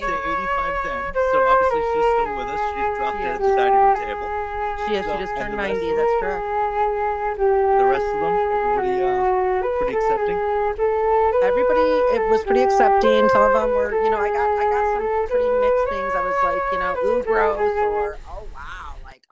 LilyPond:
\new Staff \with { instrumentName = "flute" } { \time 4/4 \tempo 4 = 106 cis''2 c''4 ais'4 | gis'2 g'4 gis'4~ | gis'2 ais'4 gis'4~ | gis'4 g'4 gis'4. fis'8~ |
fis'4 b'8 a'8 gis'4 a'4 | b'4. a'8 g'4 c''4 | b'8 a'8 gis'4. a'8 b'4 | cis''2 b'8 a'8 gis'4 | }